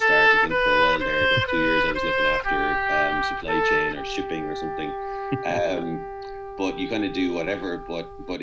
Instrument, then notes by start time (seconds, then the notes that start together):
oboe
0.00 A4
0.49 B4
0.99 C5
1.47 B4
1.94 C5
2.43 G4
3.47 A4
3.95 G4